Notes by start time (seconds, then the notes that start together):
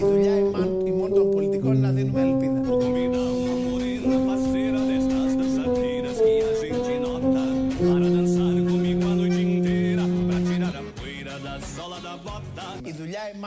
0.00 G3
0.56 F#3
1.10 G3
1.62 C3
2.13 C4
2.66 B3
4.04 C4
5.63 B3
6.16 A3
6.70 B3
7.21 C4
7.78 F3